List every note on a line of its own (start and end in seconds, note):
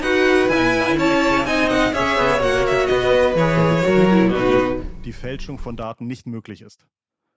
0.00 0.48 D#4
0.00 0.51 F#4
0.00 0.97 B4
0.00 0.48 F#5
0.48 0.96 E4
0.48 1.45 E4
0.48 0.96 G#5
0.96 1.44 C#4
0.96 1.46 C#5
0.96 1.45 A5
1.44 1.92 C4
1.44 1.93 D#4
1.44 1.93 D#5
1.44 1.69 G#5
1.69 1.93 F#5
1.93 2.17 C#4
1.93 2.39 G#4
1.93 2.89 C#5
1.93 2.41 E5
2.17 2.40 B3
2.39 2.88 A#3
2.39 3.35 F#4
2.39 2.66 F#5
2.66 2.87 E5
2.87 3.34 B3
2.87 3.85 B4
2.87 3.35 D#5
3.34 3.82 E3
3.34 3.82 G#4
3.34 4.32 C#5
3.82 4.32 F#3
3.82 4.06 F#4
3.82 4.30 A#4
4.11 4.35 E4
4.30 4.80 B2
4.30 4.83 D#4
4.30 4.78 F#4
4.30 4.81 B4